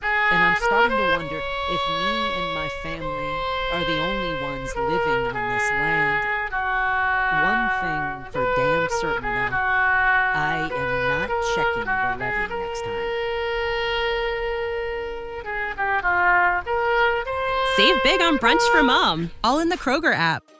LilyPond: \new Staff \with { instrumentName = "oboe" } { \time 4/4 \tempo 4 = 101 gis'4 ais'8 c''8 cis''2~ | cis''4 c''2. | ais'4 gis'2 fis'4~ | fis'2 b'4 ais'8 gis'8 |
fis'2 b'4 ais'4 | fis'8 gis'8 ais'2.~ | ais'2 gis'8 g'8 f'4 | ais'4 c''2 ais'4 | }